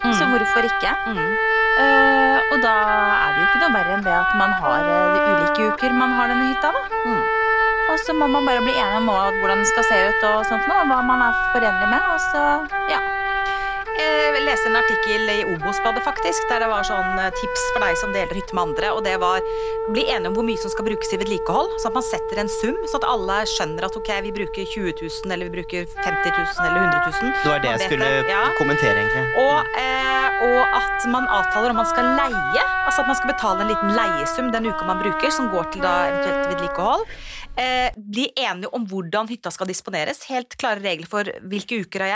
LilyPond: \new Staff \with { instrumentName = "oboe" } { \time 4/4 \tempo 4 = 52 g'4 a'4. g'4 fis'8 | d'4 g'4 a'4 b'4 | a'4 g'8 fis'4. g'4 | a'4. g'8 a'8 fis'8 b'4 |
a'1~ | a'2~ a'8 g'8 f'8 g'8 | a'2 g'4 fis'8 e'8 | fis'4 e'4 dis'4 cis'4 | }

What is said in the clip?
Mm. Så hvorfor ikke? Mm. Uh, og da er det jo ikke noe verre enn det at man har uh, ulike uker man har denne hytta, da. Mm. Og så må man bare bli enig om hvordan den skal se ut og sånt nå, hva man er forenlig med, og så, ja. Jeg leste en artikkel i Obos-bladet faktisk, der det var sånn eh, tips for deg som deler hytte med andre, og det var bli enige om hvor mye som skal brukes i vedlikehold, sånn at man setter en sum, Sånn at alle skjønner at ok, vi bruker 20 000, eller vi bruker 50 000, eller 100 000. Det var det jeg skulle det, ja. kommentere, egentlig. Og, eh, og at man avtaler om man skal leie, altså at man skal betale en liten leiesum den uka man bruker, som går til da eventuelt vedlikehold. Eh, bli enige om hvordan hytta skal disponeres, helt klare regler for hvilke uker har